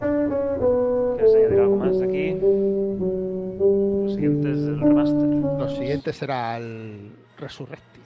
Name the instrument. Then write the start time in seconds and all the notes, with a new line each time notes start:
tuba
0.01 D4
0.29 C#4
0.60 B3
1.19 A3
1.49 G3
1.82 F#3
2.40 G3
2.99 F#3
3.58 G3
4.18 D3
4.81 D4
5.41 C#4